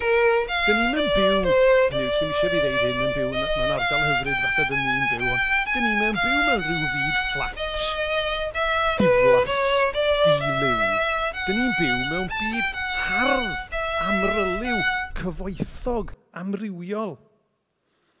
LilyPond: \new Staff \with { instrumentName = "violin" } { \time 4/4 \tempo 4 = 127 ais'4 f''4 d''4 c''4 | d''2. dis''4 | f''4 g''4 gis''4 g''4 | gis''4 f''4 fis''2 |
dis''2 e''4 b'4 | cis''4 d''4 e''2 | fis''2 a''8 g''8 fis''4~ | fis''4 e''2 fis''4 | }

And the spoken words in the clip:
Dyn ni'n byw Hynny yw, sy'n eisiau fi ddeud hyn yn byw mewn ardal hyfryd fatha dyn ni'n byw, ond dyn ni mewn byw mewn rhyw fyd fflat, diflas, di-liw. Dyn ni'n byw mewn byd hardd, amryliw, cyfoethog, amrywiol.